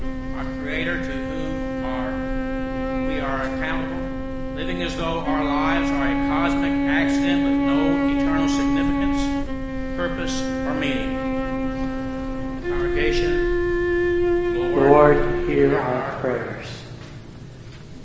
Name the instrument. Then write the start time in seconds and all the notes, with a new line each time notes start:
viola
0.00 C4
5.23 C#4
9.45 C4
12.62 F4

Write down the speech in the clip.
our Creator to whom we are accountable, living as though our lives are a cosmic accident with no eternal significance, purpose, or meaning. Congregation, Lord, Lord, hear our prayers.